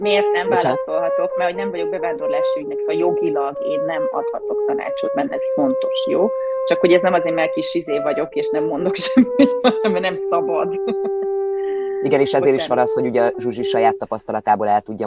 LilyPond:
\new Staff \with { instrumentName = "horn" } { \time 4/4 \tempo 4 = 137 gis'4 ais'8 c''8 cis''4 c''8 ais'8 | gis'8 ais'8 c''4 gis'2 | cis''4 c''8 ais'8 gis'4 cis''4 | c''1~ |
c''2 e''4 a'4 | g'8 c''8 b'4 a'4 g'4~ | g'1~ | g'4 a'4 g'8 fis'8 g'4 | }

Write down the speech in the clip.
miért nem Bocsánat. válaszolhatok, mert hogy nem vagyok bevándorlási ügynek, szóval jogilag én nem adhatok tanácsot, mert ez fontos, jó? Csak hogy ez nem azért, mert kis izé vagyok, és nem mondok semmit, mert nem szabad. Igen, és ezért is van az, hogy ugye Zsuzsi saját tapasztalatából el tudja